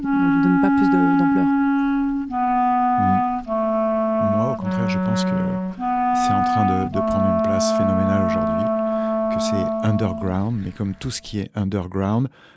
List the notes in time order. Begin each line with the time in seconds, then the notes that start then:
0.00 C#4
2.28 B3
3.45 A3
4.58 F#3
5.77 B3
6.90 A3